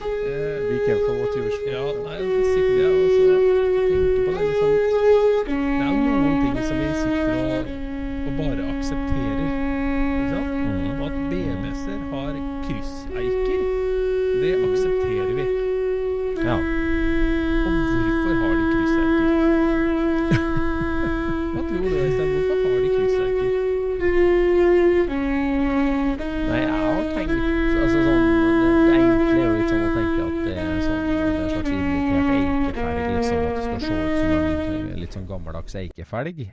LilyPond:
\new Staff \with { instrumentName = "viola" } { \time 4/4 \tempo 4 = 55 gis'2 fis'2 | gis'4 cis'4 dis'4 cis'4~ | cis'1 | fis'2. e'4~ |
e'1 | fis'2 f'4 cis'4 | dis'4 e'2. | dis'4 cis'4 ais4 dis'4 | }